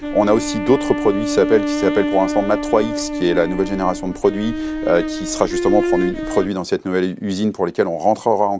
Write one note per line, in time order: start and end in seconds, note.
0.00 4.19 D4
4.23 5.50 D#4
5.50 6.14 F4
6.14 6.46 D#4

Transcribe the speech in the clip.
On a aussi d'autres produits qui s'appellent, qui s'appellent pour l'instant MAT3X, qui est la nouvelle génération de produits euh, qui sera justement produit, produit, dans cette nouvelle usine pour lesquels on rentrera en